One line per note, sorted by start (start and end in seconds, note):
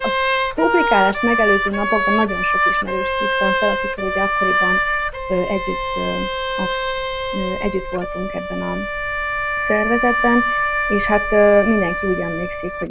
0.00 0.53 C5
0.57 1.13 A#4
1.13 1.70 D5
1.72 2.27 C#5
2.27 2.84 D5
2.86 3.97 C5
3.97 5.11 D5
5.12 7.98 C5
8.00 12.86 D5